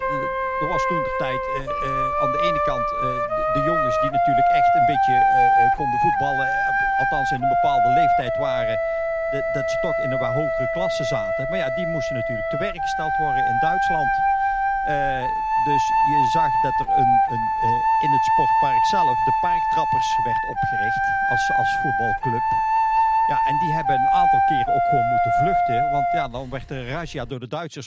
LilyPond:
\new Staff \with { instrumentName = "flute" } { \time 4/4 \tempo 4 = 73 c''2 d''2 | dis''4 f''4 g''4 gis''8 g''8~ | g''4 f''4 e''2~ | e''2.~ e''8 g''8~ |
g''2~ g''8 a''4.~ | a''8 g''8 a''2.~ | a''4 g''2 a''4~ | a''4 g''4 f''2 | }